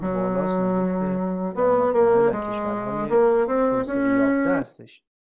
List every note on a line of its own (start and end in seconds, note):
0.01 1.54 F#3
1.54 1.93 B3
1.93 2.31 A#3
2.31 3.08 G#3
3.09 3.46 A#3
3.46 3.85 C4
3.86 4.62 C#4